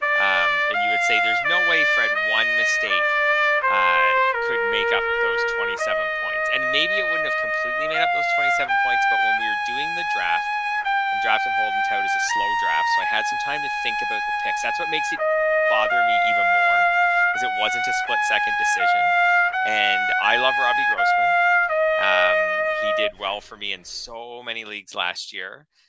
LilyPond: \new Staff \with { instrumentName = "trumpet" } { \time 4/4 \tempo 4 = 83 d''4 f''4 d''4 dis''4 | d''4 c''4 ais'2 | dis''2. f''4 | g''4 gis''2 g''4~ |
g''4 ais''4 gis''2~ | gis''4 dis''4 f''2 | fis''4 gis''4 f''4 fis''4 | gis''4 f''4 dis''2 | }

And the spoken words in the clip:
Um, and you would say there's no way, Fred, one mistake uh, could make up those 27 points. And maybe it wouldn't have completely made up those 27 points, but when we were doing the draft, and draft and hold and tout is a slow draft, so I had some time to think about the picks. That's what makes it bother me even more, is it wasn't a split second decision. And I love Robbie Grossman. Um, he did well for me in so many leagues last year.